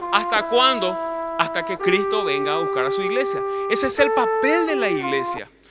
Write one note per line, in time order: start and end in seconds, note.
0.00 0.36 F4
0.37 1.79 E4
1.79 3.94 G4
3.96 4.67 A4
4.67 5.01 G4
5.01 5.37 F4